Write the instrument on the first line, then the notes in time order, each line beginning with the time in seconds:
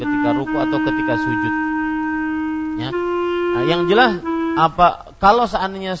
clarinet
0.00 D4
0.42 D#4
2.89 F4
4.21 E4